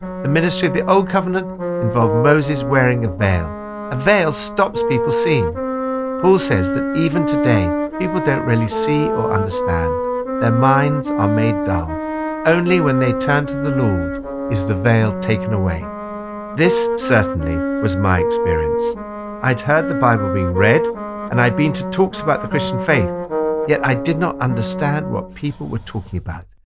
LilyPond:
\new Staff \with { instrumentName = "bassoon" } { \time 4/4 \tempo 4 = 76 fis2 f8 dis8 cis4 | gis2 ais4 c'4 | cis'4 d'4 dis'4 a4 | b4 c'4 d'4 dis'4 |
c'4 cis'4 cis4 fis4 | gis4 ais8 c'8 cis'4 ais4 | gis4 cis'8 c'8 ais8 gis8 fis4 | gis8 fis8 f8 dis8 cis4 fis4 | }